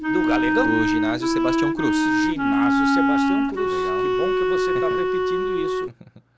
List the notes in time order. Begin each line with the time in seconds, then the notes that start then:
0.00 D#4
1.18 E4
1.75 D#4
2.34 C#4
3.53 F#4